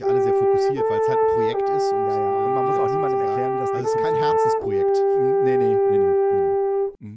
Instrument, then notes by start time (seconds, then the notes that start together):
horn
0.01 G4
0.76 A4
1.53 G4
3.83 A4
4.62 G4